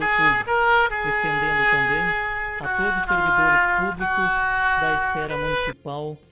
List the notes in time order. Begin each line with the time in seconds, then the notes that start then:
0.00 G#4
0.46 A#4
0.89 G#4
2.63 F#4
3.06 F4
3.99 F#4
5.28 B4